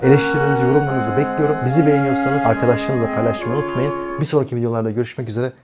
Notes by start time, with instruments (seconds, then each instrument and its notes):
0.00 bassoon A#3, clarinet C#4, oboe F#4, flute F#5
0.84 clarinet G#3, bassoon C4, oboe G#4
1.68 clarinet C#4, bassoon C#4, flute F5
2.53 bassoon G#3, flute D#5
2.96 clarinet C4
3.38 bassoon C#3, clarinet F4, flute C#5